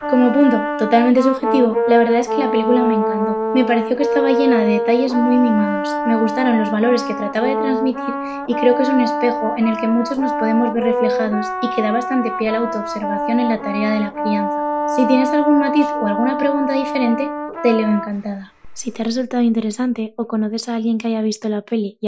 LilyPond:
\new Staff \with { instrumentName = "trombone" } { \time 4/4 \tempo 4 = 106 d'2 c'8 a8 ais4 | a2. ais4~ | ais4 d'2. | cis'4 a4 cis'4 d'4~ |
d'4 e'4 d'4 b4 | fis'2 e'4 d'4 | cis'4 d'2.~ | d'2. e'4 | }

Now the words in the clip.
Como punto totalmente subjetivo, la verdad es que la película me encantó. Me pareció que estaba llena de detalles muy mimados, me gustaron los valores que trataba de transmitir y creo que es un espejo en el que muchos nos podemos ver reflejados y que da bastante pie a la autoobservación en la tarea de la crianza. Si tienes algún matiz o alguna pregunta diferente, te leo encantada. Si te ha resultado interesante o conoces a alguien que haya visto la peli y